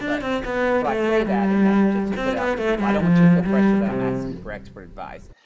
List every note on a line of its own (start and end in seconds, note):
0.00 0.21 D4
0.21 0.42 C4
0.45 0.85 B3
0.85 1.25 A3
1.25 2.12 G3
2.16 2.37 C4
2.37 2.57 B3
2.57 2.78 A3
2.78 3.00 G3
3.00 3.44 F3
3.44 3.87 G3
3.88 4.31 C3